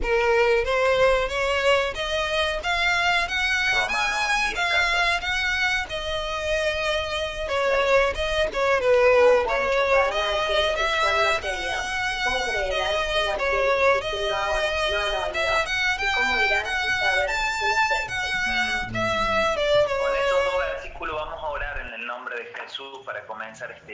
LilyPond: \new Staff \with { instrumentName = "violin" } { \time 4/4 \tempo 4 = 92 ais'4 c''4 cis''4 dis''4 | f''4 fis''4 gis''4 f''4 | fis''4 dis''2~ dis''8 cis''8~ | cis''8 dis''8 cis''8 b'4 cis''4 dis''8~ |
dis''8 e''4 fis''2 dis''8~ | dis''8 cis''4 dis''2 e''8 | fis''8 g''4 fis''4 a''4~ a''16 fis''16~ | fis''4 e''4 d''8 cis''4. | }